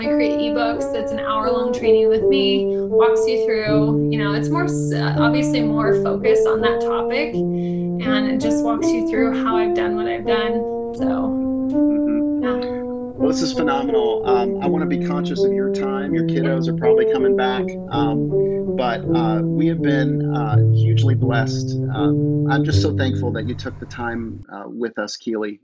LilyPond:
\new Staff \with { instrumentName = "tuba" } { \time 4/4 \tempo 4 = 82 d'4 cis'4 b8 a8 g4 | a4 d2 d'4 | g8 a8 ais4 f4 c'8 d'8 | e'8 c'8 f'4 ais4 c'4 |
d'4 b4 c'8 b8 a8 g8 | f4 g4 e4 a8 g8 | fis8 d8 g8 fis8 e4 d4 | a,4 c4 d4 g,4 | }